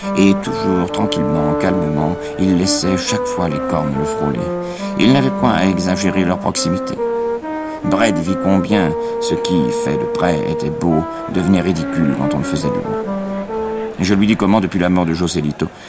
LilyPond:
\new Staff \with { instrumentName = "bassoon" } { \time 4/4 \tempo 4 = 138 g4 a4 d2~ | d2 d'8 c'8 b4 | c'4 a4 f4 g4~ | g2. c'4 |
ais4 dis'4 d'4 c'4 | ais1~ | ais4 e'4 f'4 cis'4 | d'8 cis'8 b8 a8 g4 a4 | }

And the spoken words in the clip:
et toujours tranquillement, calmement, il laissait chaque fois les cornes le frôler. Il n'avait point à exagérer leur proximité. Brett vit combien ce qui, fait de près, était beau, devenait ridicule quand on le faisait de loin. Je lui dis comment, depuis la mort de Joselito,